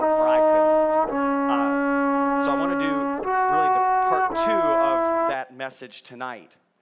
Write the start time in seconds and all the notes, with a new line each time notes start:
0.00 D#4
1.08 C#4
3.23 F#4
4.31 E4